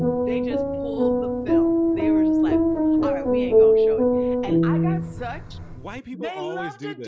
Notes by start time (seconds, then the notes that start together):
0.00 B3
0.50 C#4
0.97 B3
1.47 E4
1.97 D#4
2.50 E4
2.75 D#4
3.01 C#4
3.24 B3
3.50 A3
3.97 B3
4.48 E3